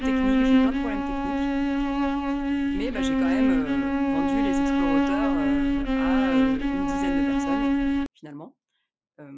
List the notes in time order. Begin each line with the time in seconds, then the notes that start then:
0.00 C4
0.72 C#4
2.94 C4
3.66 C#4
5.85 C4
6.60 C#4